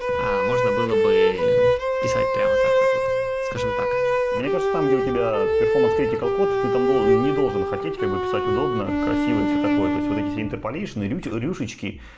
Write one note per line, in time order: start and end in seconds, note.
0.00 0.88 B4
0.90 1.34 A4
1.37 1.79 B4
1.79 3.55 C5
3.55 4.43 B4
4.44 5.32 G4
5.32 6.20 A4
6.20 7.97 G4
7.97 8.84 F#4
8.84 10.60 D4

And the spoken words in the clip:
А можно было бы писать прямо так, как вот, скажем так, мне кажется, там, где у тебя performance critical код, ты там дол- не должен хотеть как бы писать удобно, красиво и все такое. То есть вот эти все интерполейшны, рю- рюшечки,